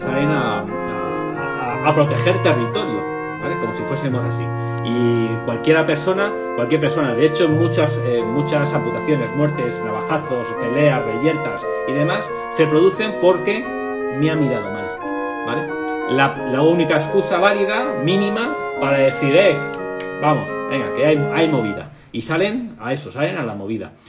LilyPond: <<
  \new Staff \with { instrumentName = "trumpet" } { \time 4/4 \tempo 4 = 88 f'4 gis'4 ais'8 c''8 cis''4 | c''2 ais'2~ | ais'4 c''4 d''2 | c''2. cis''8 dis''8 |
f''4 dis''4 cis''4 dis''4~ | dis''4 e''8 fis''8 gis''4 fis''4 | gis''2 dis''4 f''4~ | f''4 dis''2 f''4 | }
  \new Staff \with { instrumentName = "horn" } { \time 4/4 c'4 f'4. a'8 ais'4~ | ais'4 a'4 f'2~ | f'1~ | f'2 a'4 ais'4 |
gis'8 ais'8 c''4 ais'4 fis'4 | gis'4. ais'8 b'8 ais'4. | gis'8 ais'8 c''4. ais'8 gis'4 | ais'2 gis'2 | }
  \new Staff \with { instrumentName = "trombone" } { \time 4/4 gis4 c'4 cis'8 dis'8 f'4 | fis'4 f'8 dis'8 cis'2~ | cis'4 c'4 ais2 | a2 f'2~ |
f'2. dis'4 | fis'8 gis'8 e'4 f'4 fis'8 f'8 | dis'2 gis'8 fis'8 f'8 dis'8 | cis'2 c'4 gis4 | }
  \new Staff \with { instrumentName = "tuba" } { \time 4/4 f4. dis8 cis8 c8 ais,4 | dis4 f4 ais,2 | ais4 a4 ais4 ais,4 | f2. ais8 c'8 |
cis'4 a4 ais4 b4 | c'4 cis'4 d'4 dis'8 cis'8 | c'8 ais8 gis2 cis'8 c'8 | ais8 gis8 fis4 gis4 cis4 | }
>>